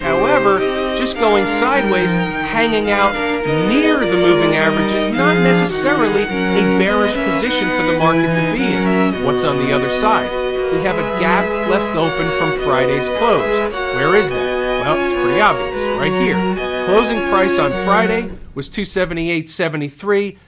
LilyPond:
<<
  \new Staff \with { instrumentName = "violin" } { \time 4/4 \tempo 4 = 105 c''4 dis''4 f''4 g''4~ | g''4 f''4 dis''4 d''4 | dis''4 f''4 fis''2 | dis''8 e''8 fis''4 gis''4 fis''8 e''8 |
dis''2. e''4~ | e''4 fis''4 dis''4. e''8 | fis''4 gis''2 ais''4~ | ais''4 gis''2 fis''4 | }
  \new Staff \with { instrumentName = "violin" } { \time 4/4 g'2 ais'2~ | ais'4 b'8 ais'4 gis'8 ais'4~ | ais'4 gis'4 fis'8 gis'8 ais'4 | b'2. ais'4 |
fis'2 b'2~ | b'4 cis''4 b'2 | cis''4 dis''4 cis''4. b'8 | cis''8 ais'8 dis''4 cis''2 | }
  \new Staff \with { instrumentName = "viola" } { \time 4/4 dis'2 d'4 dis'4~ | dis'4. d'8 dis'4 f'4 | dis'4. d'8 dis'4 cis'4 | b8 cis'8 dis'4 e'8 dis'8 cis'4 |
b2 fis'4 gis'4~ | gis'4 fis'2 gis'4 | fis'2 f'4 fis'4~ | fis'2 f'4 ais'4 | }
  \new Staff \with { instrumentName = "cello" } { \time 4/4 c4 c'4 ais8 gis8 g8 f8 | dis4 gis8 ais8 b4 ais8 gis8 | g4 f4 dis4 fis4 | gis8 ais8 b4 e4 fis4 |
b,4 b4. ais8 gis8 fis8 | gis4 ais4 b4 ais8 gis8 | ais4 b4 cis'8 b8 ais8 gis8 | fis4 b4 cis'4 fis4 | }
>>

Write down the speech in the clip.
However, just going sideways, hanging out near the moving average is not necessarily a bearish position for the market to be in. What's on the other side? we have a gap left open from Friday's close. Where is that? Well, it's pretty obvious, right here. Closing price on Friday was 278.73.